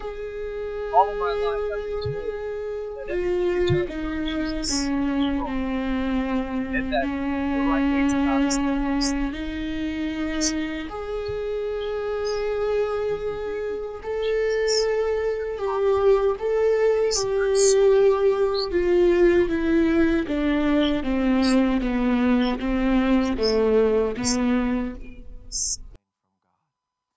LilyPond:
\new Staff \with { instrumentName = "viola" } { \time 4/4 \tempo 4 = 77 gis'1 | f'4 dis'4 cis'4 c'4~ | c'4 cis'2. | dis'2 gis'2~ |
gis'2 a'2 | g'4 a'4 g'2 | f'4 e'4 d'4 c'4 | b4 c'4 a4 b4 | }